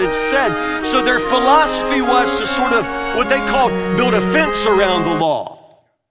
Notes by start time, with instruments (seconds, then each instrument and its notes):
0.00 cello D#4, trombone A#4, viola D#5, oboe G5
0.42 trombone G#4, oboe F5
0.81 trombone F#4, viola A#4, oboe D#5
1.21 cello C#4, trombone F4
1.60 cello C4, trombone D#4, viola G#4
2.01 trombone C4, cello C#4, oboe F5
2.43 cello C4, trombone C#4, viola C#5
2.62 viola C5
2.81 cello A#3, viola C#5, oboe F#5
3.21 cello G#3, oboe F5
3.61 cello F#3, trombone A#4, oboe D#5
4.04 viola C5
4.23 viola A#4
4.42 cello G#3, trombone G#4, viola C5
4.83 trombone F#4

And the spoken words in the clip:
had said. So their philosophy was to sort of what they called build a fence around the law.